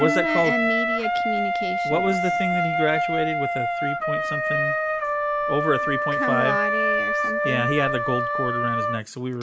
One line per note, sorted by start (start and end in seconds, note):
0.00 1.00 E5
1.02 4.01 F5
4.01 5.00 D#5
5.00 9.00 D5